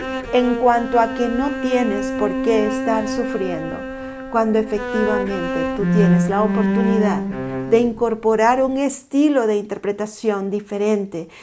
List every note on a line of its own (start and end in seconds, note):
0.00 0.24 C4
0.24 0.74 A#3
0.74 4.76 C4
4.76 5.26 B3
5.29 5.79 C4
5.80 6.30 F3
6.31 7.30 G3
7.30 7.80 C3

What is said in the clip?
en cuanto a que no tienes por qué estar sufriendo, cuando efectivamente tú tienes la oportunidad de incorporar un estilo de interpretación diferente